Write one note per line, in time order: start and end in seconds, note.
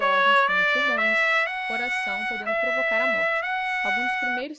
0.00 0.48 C#5
0.48 0.97 D5
0.97 1.46 E5
1.46 2.44 F#5
2.45 3.42 E5
3.42 4.40 F#5